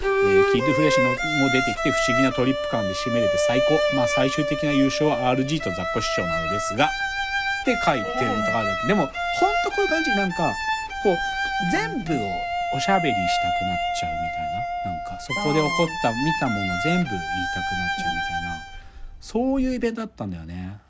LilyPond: \new Staff \with { instrumentName = "violin" } { \time 4/4 \tempo 4 = 102 g'4 c''4 f''4 e''4 | d''1~ | d''4. e''2 g''8~ | g''4 f''8 e''2 f''8~ |
f''8 g''4 a''4 g''4.~ | g''8 f''2.~ f''8~ | f''2 c'''4 a''4 | f''4 g''2. | }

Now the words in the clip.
えー、キッドフレッシュのも出てきて不思議なトリップ感で締めれて最高。まあ最終的な優勝は RG と雑魚師匠なのですが、って書いてるのとかあるわけ。でも、ほんとこういう感じ、なんか、こう、全部をおしゃべりしたくなっちゃうみたいな。なんか、そこで起こった、見たもの全部言いたくなっちゃうみたいな。そういうイベントだったんだよね。